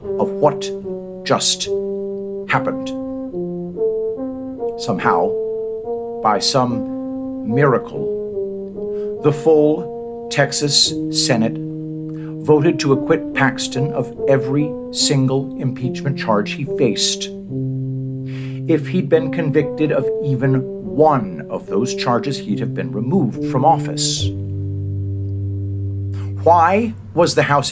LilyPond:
\new Staff \with { instrumentName = "tuba" } { \time 4/4 \tempo 4 = 72 g4 fis4 g4 c'4 | f8 a8 c'8 ais8 a4 ais4 | c'4 ais8 gis8 g8 gis8 ais4~ | ais4 dis2 dis'8 d'8 |
c'8 ais8 a8 b8 c'4 f4 | g4 c2 c'8 b8 | a8 g8 fis4 g4 c4 | d4 g,2. | }